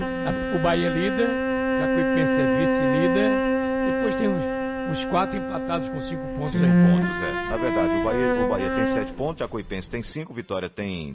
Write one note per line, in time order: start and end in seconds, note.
0.00 6.52 C4
6.52 7.01 F3
7.01 7.53 F4
7.55 8.07 E4
8.07 8.58 B3
8.58 9.11 C4